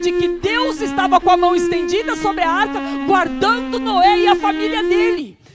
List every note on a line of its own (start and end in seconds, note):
0.00 0.40 F4
0.43 0.76 D#4
0.76 1.16 C#4
1.22 1.98 F4
1.98 2.38 D#4
2.41 3.21 C#4
3.21 4.01 C4
4.03 4.39 F4
4.39 4.78 D#4
4.78 5.18 F4